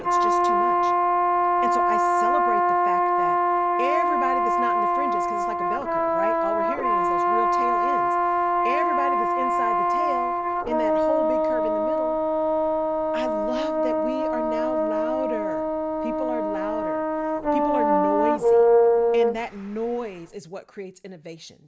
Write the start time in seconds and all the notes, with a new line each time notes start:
0.00 F4
5.81 E4
6.78 F4
10.66 D#4
17.42 D4
18.39 A#3